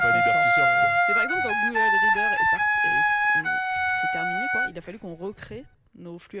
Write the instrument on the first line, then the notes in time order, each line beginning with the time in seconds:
trumpet
0.00 F5
1.29 F#5
1.48 G#5
1.73 A5
2.15 G#5
2.37 A5
2.57 G#5
3.44 F#5